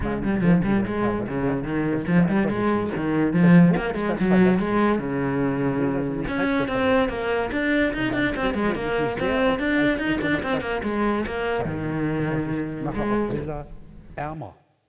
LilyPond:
\new Staff \with { instrumentName = "cello" } { \time 4/4 \tempo 4 = 144 gis8 g8 f8 g8 gis4 cis4 | dis4 f8 g8 gis4 dis4 | f4 ais8 gis8 fis4 gis4 | cis2. cis'4 |
c'4 ais4 d'4 dis'8 d'8 | c'8 gis8 ais4 c'4 d'4 | dis'8 d'8 c'8 ais8 gis4 ais4 | dis2. gis4 | }